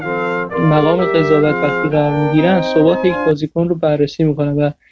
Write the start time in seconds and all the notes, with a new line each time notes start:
0.00 F3 C4 A4 F5
0.49 A#3 F4 A#4 D5
0.74 G#3
0.98 G3 G4 E5
1.42 F3 C4 G#4 F5
1.91 A#3 D4 A#4 G5
2.36 C4 D#4 C5
2.87 G#5
3.09 D4 F4